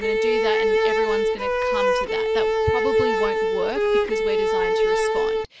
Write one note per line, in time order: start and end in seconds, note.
0.00 1.36 A4
1.38 2.06 B4
2.07 3.73 A4
3.73 4.07 G#4
4.09 5.45 A4